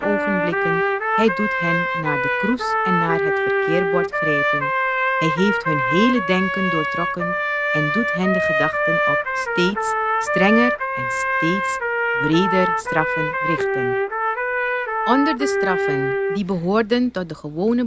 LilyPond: \new Staff \with { instrumentName = "trumpet" } { \time 4/4 \tempo 4 = 117 d'4 g'4 a'8 c''4. | b'4 a'4 g'2 | d''4 c''4. ais'8 c''4 | cis''2 d''2 |
dis''4 d''4 c''8 ais'8 a'4 | d''4 c''2 ais'4 | a'4 b'4 c''8 g'4 a'8 | b'4 a'4 g'2 | }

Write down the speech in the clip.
ogenblikken, hij doet hen naar de kroes en naar het verkeerbord grijpen. Hij heeft hun hele denken doortrokken en doet hen de gedachten op steeds strenger en steeds breder straffen richten. Onder de straffen die behoorden tot de gewone